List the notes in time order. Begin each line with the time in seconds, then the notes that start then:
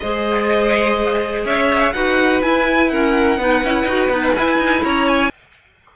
0.00 G#3 G#4 C5 D#5
1.45 C#4 C#5 E5
1.92 D#4 F#4 B4 F#5
2.41 E4 G#5
2.89 C#4 A#4 F#5
3.37 B3 D#4 B4
3.63 C#4 E4
3.83 D#4 F#4
4.08 B3 D#4
4.34 E4 G#5
4.58 D#4
4.83 C#4 C#5 A#5
5.07 G#5